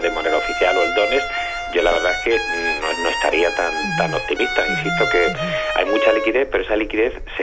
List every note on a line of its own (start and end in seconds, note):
0.00 1.76 F5
1.76 2.27 F#5
2.30 2.81 G#5
2.81 3.31 A#5
3.31 4.32 G#5
4.35 4.84 F#5
4.84 5.34 F5
5.35 5.85 D#5
5.85 6.36 C#5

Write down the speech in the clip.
de manera oficial o el Donetsk, yo la verdad es que no, estaría tan, tan optimista. Insisto que hay mucha liquidez, pero esa liquidez se